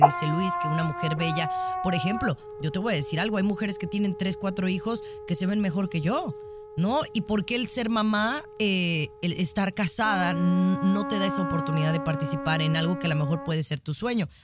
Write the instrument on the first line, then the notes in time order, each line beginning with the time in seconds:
trombone
0.03 F4
1.18 F#4
2.33 G#4
10.03 C#4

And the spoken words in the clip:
dice Luis, que una mujer bella. Por ejemplo, yo te voy a decir algo: hay mujeres que tienen tres, cuatro hijos que se ven mejor que yo, ¿no? ¿Y por qué el ser mamá, eh, el estar casada, no te da esa oportunidad de participar en algo que a lo mejor puede ser tu sueño?